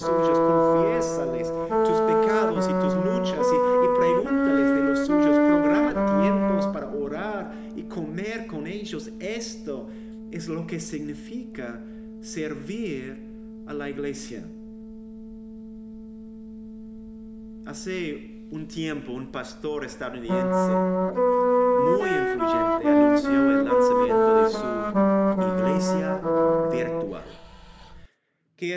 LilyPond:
\new Staff \with { instrumentName = "bassoon" } { \time 4/4 \tempo 4 = 71 e2 a4 fis4 | b4 cis'4 d'4 g4 | a1~ | a1~ |
a1~ | a1 | fis4 b4 fis'8 e'8 d'8 cis'8 | b8 a8 gis8 g8 fis4 e4 | }